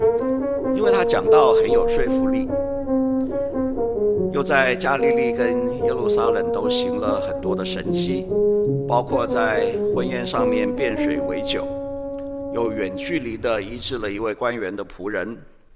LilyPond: \new Staff \with { instrumentName = "tuba" } { \time 4/4 \tempo 4 = 145 ais8 c'8 cis'8 c'8 ais4 a4 | ais4 c'4 cis'4 c'4 | cis'8 c'8 ais8 gis8 fis2 | ais4 b4 ais8 gis8 ais4 |
b4 cis'4 fis4 f8 fis8 | gis4 cis4 cis'8 b8 ais8 gis8 | fis4 b4 cis'8 d'8 cis'4~ | cis'1 | }